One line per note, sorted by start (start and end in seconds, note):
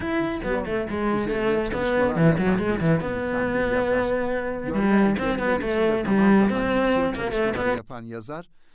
0.00 0.40 E4
0.43 0.64 B3
0.65 0.87 A3
0.89 1.28 G#3
1.28 1.71 A3
1.73 2.15 B3
2.15 2.37 E3
2.37 2.58 F#3
2.58 2.80 G#3
2.80 3.00 E3
3.00 4.72 B3
4.72 5.16 G3
5.18 5.38 C4
5.38 5.60 B3
5.61 6.05 A3
6.06 6.49 G3
6.49 7.14 C4
7.14 7.31 A#3
7.31 7.53 A3
7.56 7.78 B3